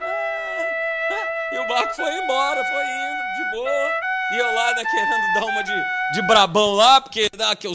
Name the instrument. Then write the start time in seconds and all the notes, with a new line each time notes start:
trumpet
0.00 E5
1.97 F#5
3.65 E5
4.01 F#5
4.83 A5
5.46 G5
5.66 F#5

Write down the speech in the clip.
Ah, ah, e o barco foi embora, foi indo, de boa. E eu lá, né, querendo dar uma de, de brabão lá, porque ah, que eu